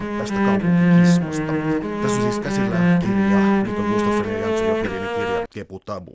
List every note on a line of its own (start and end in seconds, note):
0.00 0.29 G#3
0.29 0.59 G3
0.62 1.21 F3
1.21 1.81 D#3
1.81 2.42 G#3
2.46 2.71 G3
2.71 3.01 F3
3.04 3.65 G3
3.66 4.24 G#3
4.24 4.85 A3
4.87 5.46 A#3